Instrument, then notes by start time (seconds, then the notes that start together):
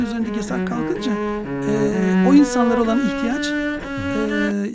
cello
0.00 A#3
0.24 G#3
0.49 F#3
0.71 D#3
0.98 G#3
1.44 C#3
1.91 F#3
2.37 B3
2.85 C#4
3.31 D4
3.83 C#4
4.29 D4